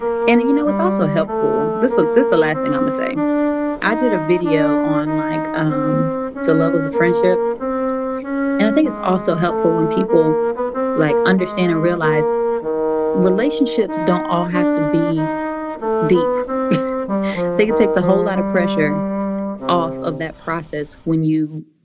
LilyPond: \new Staff \with { instrumentName = "bassoon" } { \time 4/4 \tempo 4 = 95 ais4 g4 a4 ais4 | c'4 d'4 dis'4 d'4 | dis'4 c'4 cis'4 ais4 | c'4 cis'4 gis4 a4 |
ais8. b16 c'8 ais8 gis4 ais4 | dis2 dis'4 d'4 | dis'4 a8 b8 c'4 g8 f8 | dis8 f8 g2 c4 | }